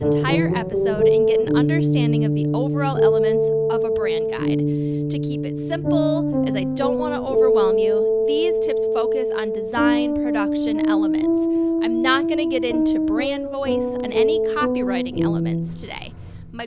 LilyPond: \new Staff \with { instrumentName = "tuba" } { \time 4/4 \tempo 4 = 123 d8 e8 fis8 g8 a4 d4~ | d2 a2~ | a4 d2. | d'4 c'4 b4 a4~ |
a1 | d'2 dis'4 e'4~ | e'2 dis'4 cis'4 | b4 a4 b4 e4 | }